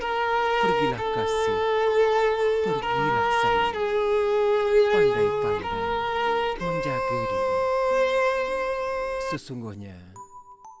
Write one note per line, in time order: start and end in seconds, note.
0.00 0.94 A#4
0.97 2.82 A4
2.82 3.72 A#4
3.72 5.60 G#4
5.62 6.56 A#4
6.59 9.37 C5